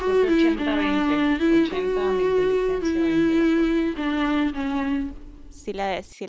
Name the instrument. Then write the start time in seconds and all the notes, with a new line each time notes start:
viola
0.00 F#4
0.27 E4
0.58 D4
1.39 E4
1.71 F#4
2.81 E4
3.96 D4
4.53 C#4